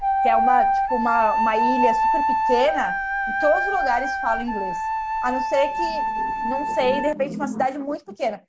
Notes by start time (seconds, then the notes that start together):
0.00 G5
0.87 A5
2.66 G5
4.45 A5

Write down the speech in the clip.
que é uma, tipo, uma, uma ilha super pequena, em todos os lugares falam inglês. A não ser que, não sei, de repente uma cidade muito pequena.